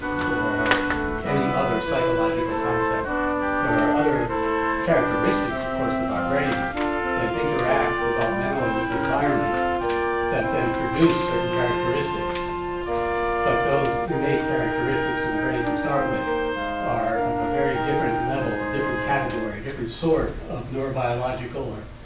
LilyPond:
<<
  \new Staff \with { instrumentName = "flute" } { \time 4/4 \tempo 4 = 98 b'2 e''4 b'4 | c''4 d''4 a'4 c''4 | d''4 e''4 f''2~ | f''4 g''2 f''4 |
g''2 a''2~ | a''4 f''2 g''4~ | g''2. f''4~ | f''4 g''4 c''2 | }
  \new Staff \with { instrumentName = "oboe" } { \time 4/4 fis'2 b'2 | a'4 fis'8 g'4 fis'16 gis'16 a'4 | g'2 f'8 g'8 a'4 | d''2 c''8 ais'8 a'4 |
d''4 c''2.~ | c''4 d''2 ais'4~ | ais'2 c''2 | ais'2 gis'2 | }
  \new Staff \with { instrumentName = "clarinet" } { \time 4/4 d'2 b4 e'4~ | e'4 d'2 e'4 | d'4 c'2 f'4~ | f'2 e'4 f'4~ |
f'4 e'4 f'2~ | f'2. dis'4~ | dis'1 | d'4 dis'2. | }
  \new Staff \with { instrumentName = "bassoon" } { \time 4/4 b4. a8 g8 fis8 e4 | a4 b4 d'4 a4 | b4 c'4 f4 d'8 c'8 | ais8 a8 ais8 g8 c'8 cis'8 d'8 c'8 |
ais4 c'4 f2~ | f4 ais2 dis4~ | dis4 dis'8 d'8 c'8 ais8 gis4 | ais4 dis4 gis2 | }
>>